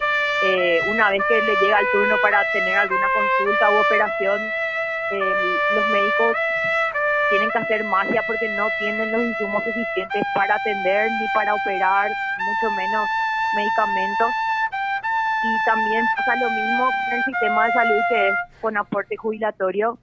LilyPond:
\new Staff \with { instrumentName = "trumpet" } { \time 4/4 \tempo 4 = 104 d''4 e''4 d''4 b'4 | e''4 c''4 d''4 e''4~ | e''4 d''2 e''4 | d''4 e''2.~ |
e''4. g''2~ g''8~ | g''4. a''2~ a''8~ | a''4. g''8 a''2 | g''2 f''2 | }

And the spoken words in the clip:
Eh, una vez que le llega el turno para tener alguna consulta u operación, los médicos tienen que hacer magia porque no tienen los insumos suficientes para atender ni para operar, mucho menos medicamentos. Y también pasa lo mismo con el sistema de salud que es con aporte jubilatorio,